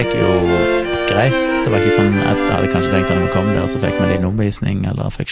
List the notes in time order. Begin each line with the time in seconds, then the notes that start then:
0.00 A#3 F4 A#4 D5
0.42 A3 C5 F5
0.83 A#3 D5 G5
1.25 C4 E4 C5
1.48 A#4
1.67 D4 F4 A4 F5
2.11 B3 D4 G4 G5
2.36 F5
2.54 C4 E5
3.81 B3 D4 D5